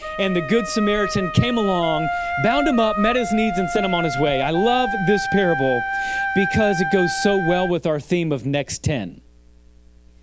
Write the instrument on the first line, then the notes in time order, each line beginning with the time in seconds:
flute
0.00 D#5
1.81 F5
2.72 D#5
3.14 F5
4.52 G5